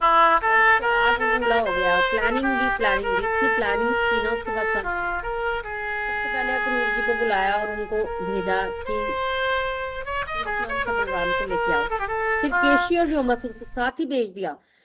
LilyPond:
\new Staff \with { instrumentName = "oboe" } { \time 4/4 \tempo 4 = 149 e'4 a'4 ais'4 a'8 ais'8 | c''4. ais'16 a'16 g'4 c''8 ais'8 | a'4 ais'2 a'4 | f'4 ais'4 gis'2~ |
gis'1 | ais'2 c''2~ | c''4 cis''8 dis''8 gis'8 cis''8 ais'8 c''8~ | c''8 ais'4 a'16 g'16 a'4 f'4 | }